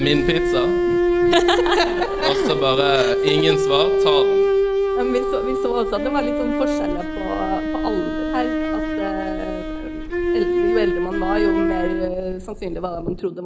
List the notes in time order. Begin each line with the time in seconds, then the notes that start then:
0.00 F4
2.05 G4
5.95 D4
6.99 D#4
10.09 F4
11.10 E4